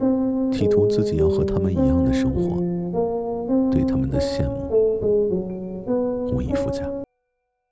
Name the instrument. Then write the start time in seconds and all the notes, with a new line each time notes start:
tuba
0.00 C4
0.59 G#3
1.16 G3
1.76 C4
2.34 F3
2.93 A#3
3.48 C4
4.12 C#4
4.70 A3
5.01 G#3
5.29 F#3
5.86 B3
6.49 C#4